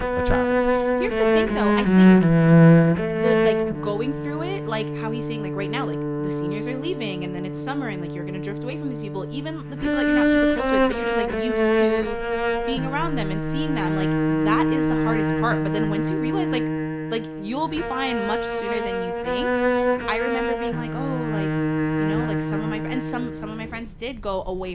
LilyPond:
\new Staff \with { instrumentName = "cello" } { \time 4/4 \tempo 4 = 81 b4. a8 gis8 fis8 e4 | a4 d2.~ | d1~ | d4~ d16 d'4 c'8 ais8 a8.~ |
a16 ais4 dis2~ dis8.~ | dis1 | ais2 b4 ais4 | dis1 | }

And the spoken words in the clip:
a child. Here's the thing though, I think the like going through it, like how he's saying, like right now, like the seniors are leaving and then it's summer and like you're gonna drift away from these people, even the people that you're not super close with, but you're just like used to being around them and seeing them. Like that is the hardest part. But then once you realize like like you'll be fine much sooner than you think. I remember being like, oh, like you know, like some of my and some some of my friends did go away